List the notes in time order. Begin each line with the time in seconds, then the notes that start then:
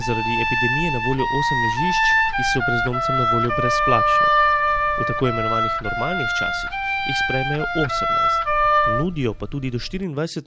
0.00 A5
1.17 A#5
1.76 A5
2.32 G5
2.59 F5
2.92 E5
3.48 D5
5.22 E5
5.83 F5
6.70 G5
7.58 F5
7.88 E5
8.45 D5